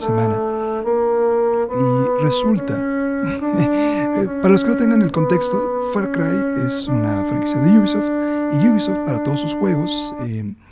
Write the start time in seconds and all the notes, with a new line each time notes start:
0.00 A3
0.83 A#3
1.67 B3
2.54 C#4
3.39 D4
4.25 C#4
5.13 B3
5.96 C#4
6.85 D4